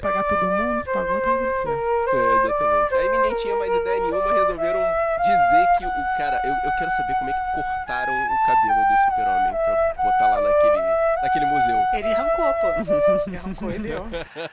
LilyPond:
\new Staff \with { instrumentName = "flute" } { \time 4/4 \tempo 4 = 145 d''2 c''2 | ais'4 c''4 d''4 c''4 | ais'2 d''4 e''4~ | e''8 f''4. fis''2~ |
fis''2. gis''4 | a''4 g''4 fis''4 e''4 | fis''4 d''4 e''4 fis''4~ | fis''4 e''2 d''4 | }